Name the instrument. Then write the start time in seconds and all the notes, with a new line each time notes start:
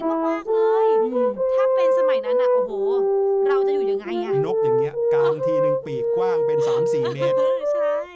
horn
0.00 E4
0.45 A4
1.11 B4
1.36 C5
2.23 B4
2.68 G4
4.05 F4
4.26 G4
4.45 A4
4.93 A#4
5.37 C5
5.83 A#4
7.17 C5
7.60 D5